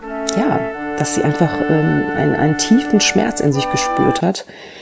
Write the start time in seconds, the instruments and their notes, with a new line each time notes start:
0.00 bassoon A3, clarinet C#4, oboe A4
0.07 flute E5
0.72 bassoon D3, clarinet D4, flute F#5
2.82 bassoon D4
3.50 bassoon B3, oboe D5, flute G5
3.85 clarinet E4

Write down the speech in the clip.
ja, dass sie einfach ähm, einen, einen tiefen Schmerz in sich gespürt hat,